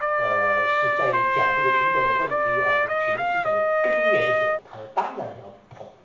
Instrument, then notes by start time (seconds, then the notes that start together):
trumpet
0.00 D5
1.12 C5
2.29 D5
2.87 D#5
3.17 F5
3.45 D#5